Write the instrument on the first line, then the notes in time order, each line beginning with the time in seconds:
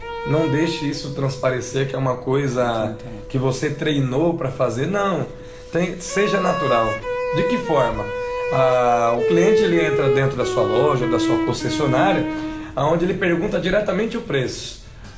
violin
0.00 A#4
0.92 B4
6.08 C#5
7.02 B4
7.63 A#4
7.94 B4
9.16 A4
9.73 G#4
10.40 F#4
11.00 E4
11.57 D#4